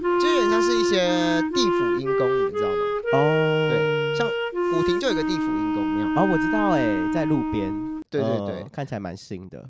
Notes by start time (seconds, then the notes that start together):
0.00 F4
1.00 D#4
1.50 F4
2.02 G4
2.51 G#4
3.03 A#4
4.52 F4
5.03 D#4